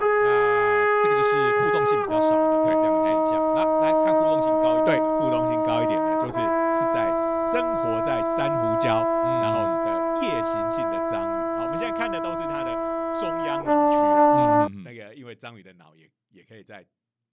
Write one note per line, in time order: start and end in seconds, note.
0.00 2.07 G#4
2.07 6.28 D#4
6.29 13.65 E4
13.65 14.67 D4